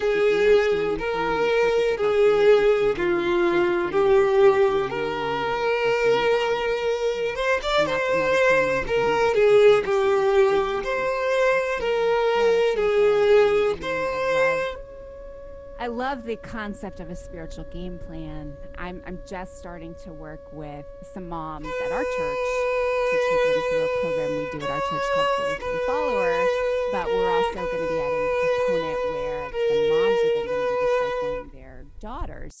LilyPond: \new Staff \with { instrumentName = "violin" } { \time 4/4 \tempo 4 = 61 gis'4 ais'4 gis'4 f'4 | g'4 ais'2~ ais'8 c''16 d''16 | c''4 ais'8 gis'8 g'4 c''4 | ais'4 gis'4 c''4 cis''4~ |
cis''1~ | cis''2 b'2~ | b'4 cis''4 b'4. ais'8 | b'2 ais'4 b'4 | }